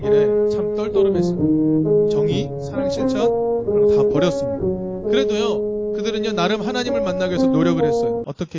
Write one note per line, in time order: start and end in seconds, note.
0.02 0.93 G#3
0.93 1.13 G3
1.13 1.36 F3
1.39 1.84 D#3
1.84 2.30 G#3
2.30 2.74 C#3
2.74 2.97 C#4
2.98 3.19 C4
3.19 3.65 A#3
3.66 4.12 G#3
4.14 4.60 C#4
4.60 5.03 F#3
5.03 6.86 G#3
6.86 7.32 C#4
7.36 7.78 C4
7.78 8.24 A#3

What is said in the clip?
길에 참 떨떠름했습니다. 정의, 사랑, 실천, 그런 거다 버렸습니다. 그래도요, 그들은요, 나름 하나님을 만나기 위해서 노력을 했어요. 어떻게